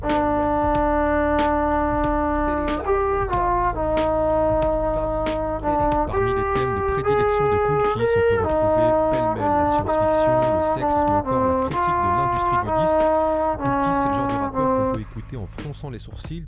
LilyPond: \new Staff \with { instrumentName = "trombone" } { \time 4/4 \tempo 4 = 128 d'1~ | d'2 g'4 f'4 | dis'1 | d'4 g'2 gis'4~ |
gis'4 ais'4 dis'2 | d'4 dis'2 d'4 | c'4 f'2 dis'4~ | dis'4 cis'2 c'4 | }